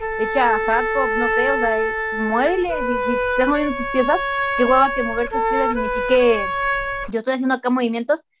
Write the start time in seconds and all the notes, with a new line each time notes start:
0.00 A4
2.69 B4
3.53 C#5
5.31 A4
5.74 B4
6.18 C#5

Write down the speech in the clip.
echa a Jacob, no sé, o sea, eh, muévele, si, estás moviendo tus piezas, qué hueva que mover tus piezas signifique, yo estoy haciendo acá movimientos,